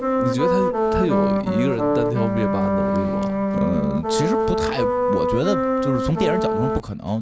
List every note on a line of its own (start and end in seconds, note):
0.00 0.35 C4
0.37 0.72 B3
0.72 1.07 A3
1.08 1.42 G3
1.45 1.76 F#3
1.76 2.11 D3
2.13 4.01 G3
4.01 4.71 A3
4.74 5.41 B3
5.41 6.11 C4
6.15 6.80 A3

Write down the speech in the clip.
你觉得他他有一个人单挑灭霸能力吗？嗯，其实不太，我觉得就是从电影角度上不可能。